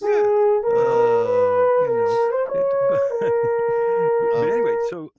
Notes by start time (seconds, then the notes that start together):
0.01 G#4
0.63 A#4
1.25 B4
1.86 A#4
2.31 C5
2.48 C#5
3.10 A#4